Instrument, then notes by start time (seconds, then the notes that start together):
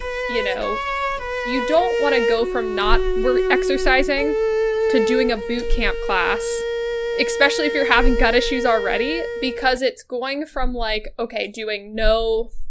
viola
0.00 B4
0.62 C#5
1.19 B4
1.78 A#4
2.38 F#4
4.16 A4
5.36 A#4